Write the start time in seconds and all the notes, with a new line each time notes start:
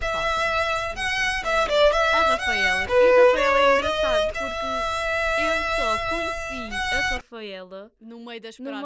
0.01 E5
0.95 F#5
1.44 E5
1.68 D5
1.92 E5
2.39 F#5
2.88 B4
3.36 C#5
3.82 D#5
4.34 E5
6.70 F#5